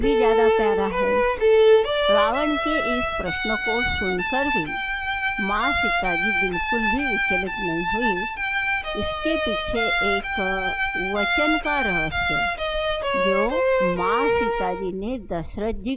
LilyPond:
\new Staff \with { instrumentName = "violin" } { \time 4/4 \tempo 4 = 129 a'2 b'4 a'4 | d''4 e''2 fis''4~ | fis''4 a''4 g''2 | f''4 g''4 a''4 g''4 |
a''2 g''4 dis''4~ | dis''4 f''4 g''2 | f''4 g''4 f''4 dis''4 | cis''4 c''4 ais'2 | }